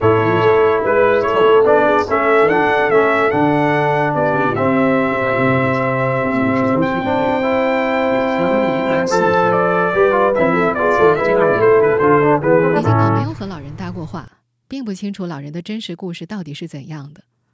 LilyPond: <<
  \new Staff \with { instrumentName = "trumpet" } { \time 4/4 \tempo 4 = 145 cis''2 b'4 cis''4 | d''4 e''4 fis''4 e''4 | fis''2 d''4 e''4~ | e''1~ |
e''8 g''2.~ g''8~ | g''2 a''4 d''4~ | d''4 e''4 d''4 e''8 d''8 | c''8 b'8 c''4 b'4 a'4 | }
  \new Staff \with { instrumentName = "horn" } { \time 4/4 a'2 b'4 a'4~ | a'8 gis'8 a'2.~ | a'2 g'2~ | g'1~ |
g'4 c''2.~ | c''1 | b'4. a'8 gis'8 a'8 b'4 | a'2 gis'4 e'4 | }
  \new Staff \with { instrumentName = "trombone" } { \time 4/4 e'1 | d'4 cis'4 d'4 cis'4 | d'2. c'4~ | c'1~ |
c'4 d'4 e'2~ | e'2 a'2 | g'8 f'8 e'4 f'4 e'4~ | e'4 f'8 d'8 b8 c'16 d'16 cis'4 | }
  \new Staff \with { instrumentName = "tuba" } { \time 4/4 a,4 a4 gis4 a4 | b4 a4 d'4 a4 | d2 b4 c'4~ | c'4 c2 c'4~ |
c'1~ | c'2 f2 | g4 c'4 b8 a8 gis4 | a4 d4 e4 a,4 | }
>>